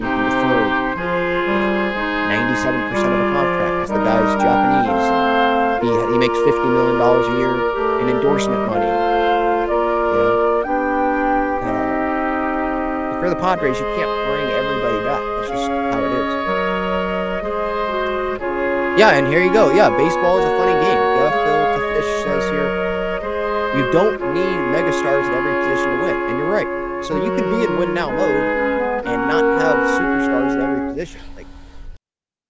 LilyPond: <<
  \new Staff \with { instrumentName = "flute" } { \time 4/4 \tempo 4 = 62 c''2. d''4 | dis''8 g''8 f''4 d''2~ | d''8 dis''8 f''4 d''4 g''4 | dis''1 |
f''8 dis''2~ dis''8 cis''4 | gis''4 fis''4 f''8 dis''4.~ | dis''4 cis''2.~ | cis''4 b'4 ais'4 gis'4 | }
  \new Staff \with { instrumentName = "oboe" } { \time 4/4 g'4 gis'2. | ais'4 c''4 ais'2~ | ais'4 c''4 ais'4 g'4~ | g'2 c''2 |
cis''2 c''4 gis'4 | cis''1 | c''4 gis'2. | ais'4 gis'4 fis'2 | }
  \new Staff \with { instrumentName = "clarinet" } { \time 4/4 dis'4 f'4 dis'4 f'4 | dis'8 d'8 c'4 f'2 | g'4 f'2 d'4 | dis'2 gis'2~ |
gis'4 ais'4 gis'8 fis'8 f'4~ | f'4 fis'4 gis'4 ais'4 | gis'8 fis'8 f'2. | fis'8 f'8 dis'8 cis'16 b16 cis'2 | }
  \new Staff \with { instrumentName = "bassoon" } { \time 4/4 c4 f8 g8 gis4 g8 f8 | g4 a4 ais2 | a8 g8 a4 ais4 b4 | c'2 gis2 |
cis'4 fis4 gis4 cis4 | cis'8 b8 ais4 gis4 fis4 | gis4 cis2. | fis4 gis4 ais8 b8 cis'4 | }
>>